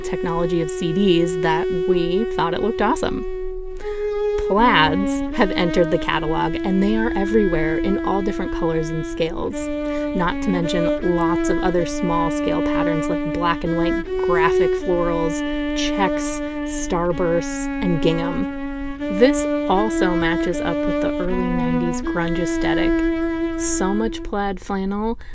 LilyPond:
\new Staff \with { instrumentName = "viola" } { \time 4/4 \tempo 4 = 79 fis'1~ | fis'4 gis'4 cis'4 dis'4 | e'1~ | e'8 d'4 cis'8 d'8 e'4 d'8~ |
d'2 e'8 fis'4 d'8~ | d'2~ d'8 cis'4.~ | cis'4 d'4 e'4 d'4 | b4 e'2. | }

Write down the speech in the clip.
technology of CDs that we thought it looked awesome. Plaids have entered the catalog and they are everywhere in all different colors and scales. Not to mention lots of other small scale patterns like black and white graphic florals, checks, starbursts, and gingham. This also matches up with the early 90s grunge aesthetic. So much plaid flannel,